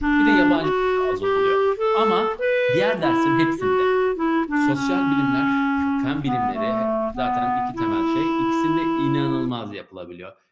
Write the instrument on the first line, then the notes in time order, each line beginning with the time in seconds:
clarinet
0.01 D4
0.59 F#4
1.20 G4
1.76 A4
2.38 B4
2.99 E4
3.57 F#4
4.15 E4
4.48 D4
4.74 C#4
6.23 B3
6.53 A3
7.13 B3
7.74 E4